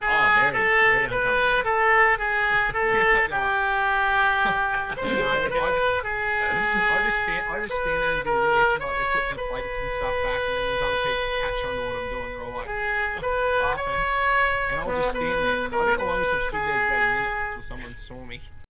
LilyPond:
\new Staff \with { instrumentName = "oboe" } { \time 4/4 \tempo 4 = 109 gis'4 a'4 b'4 a'4 | gis'4 a'4 g'2~ | g'4 c''4 b'4 gis'4~ | gis'2 b'4 ais'4 |
cis''4 b'2.~ | b'2. gis'4 | b'4 cis''2 b8 b'8~ | b'8 ais'8 b'4 gis'2 | }